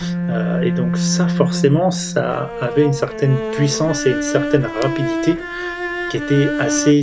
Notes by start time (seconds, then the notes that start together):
0.00 F3
2.31 A#3
3.08 A3
3.85 D4
4.61 E4
5.38 F4
6.17 D4